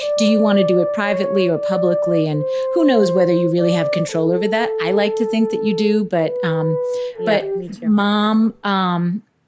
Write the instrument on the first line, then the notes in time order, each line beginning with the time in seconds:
horn
0.00 D5
1.01 C#5
1.53 D5
2.30 C5
3.58 D5
4.09 A4
6.15 B4
7.15 A4
7.38 G4